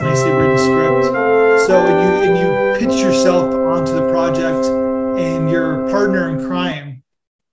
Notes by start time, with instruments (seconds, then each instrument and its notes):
0.00 tuba C3, trombone C4, horn G4, trumpet E5
0.57 tuba C4
0.86 tuba B3
1.13 tuba A3, horn A4, trumpet F5
1.67 tuba B3, trombone D4, horn G4, trumpet G5
2.24 tuba G3, trombone G4, horn B4
2.82 tuba C4, horn C5, trumpet E5